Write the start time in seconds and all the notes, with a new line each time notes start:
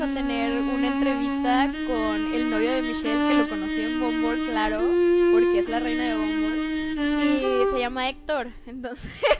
0.00 C#4
1.73 D#4
3.04 D4
3.46 D#4
4.78 F4
5.67 D#4
6.96 D4
7.41 G4